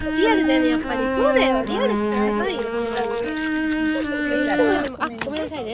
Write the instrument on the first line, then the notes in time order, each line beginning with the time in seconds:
cello
0.00 D#4
0.83 C4
1.65 G#3
2.44 A#3
3.24 D#4
4.03 D4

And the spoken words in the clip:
リアルだよね、やっぱり。そうだよ。リアルしか勝たんよ、ほんまに。いつまでも、あ、ごめんなさいね。